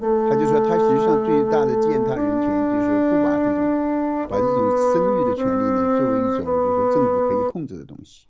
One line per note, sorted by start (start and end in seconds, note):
0.00 2.14 A3
2.14 4.28 D4
4.30 5.36 B3
5.36 6.43 C4
6.44 7.50 B3